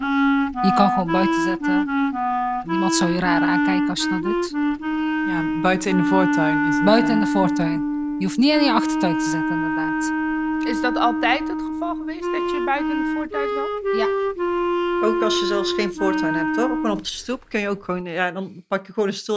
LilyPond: \new Staff \with { instrumentName = "clarinet" } { \time 4/4 \tempo 4 = 113 cis'4 b4 e'4 d'8 cis'8 | b4 e'4 d'4. dis'8 | f'8 d'8 dis'2 d'4~ | d'1 |
dis'1~ | dis'2. f'4 | dis'4 gis'4 g'4 f'4~ | f'2 dis'2 | }